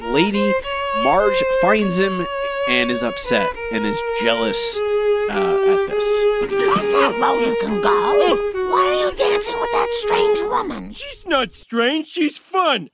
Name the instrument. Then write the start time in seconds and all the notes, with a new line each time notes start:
violin
0.00 A#4
0.33 C5
0.63 C#5
1.19 C5
1.79 C#5
3.24 B4
3.55 A#4
4.73 G#4
5.33 G4
5.89 G#4
6.48 G4
6.79 G#4
7.09 A#4
7.69 G#4
8.53 F#4
9.18 G#4
9.45 A#4
10.01 G#4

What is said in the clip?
lady. Marge finds him and is upset and is jealous uh, at this. That's how low you can go. Why are you dancing with that strange woman? She's not strange, she's fun.